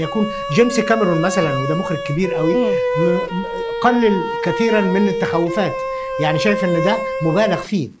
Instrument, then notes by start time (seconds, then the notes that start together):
violin
0.00 C#5
2.22 B4
3.28 A#4
5.46 C5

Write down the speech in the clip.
يكون جيمس كاميرون مثلا وده مخرج كبير قوي قلل كثيرا من التخوفات. يعني شايف إن ده مبالغ فيه.